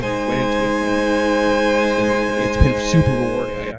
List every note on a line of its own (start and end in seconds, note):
0.00 3.72 G#3
0.00 3.72 D#4
0.00 3.72 C5
0.00 3.72 G#5